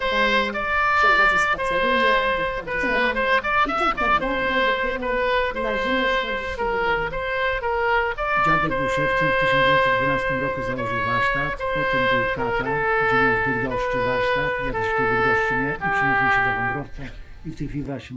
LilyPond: \new Staff \with { instrumentName = "oboe" } { \time 4/4 \tempo 4 = 114 c''4 d''2 c''4~ | c''4 b'4 c''8 d''8 e''8 d''8 | c''4. b'4 c''4.~ | c''8 ais'4 c''4 ais'4 d''8~ |
d''8 c''2.~ c''8~ | c''8 cis''4. c''4. ais'8 | a'2 b'2 | a'2 g'2 | }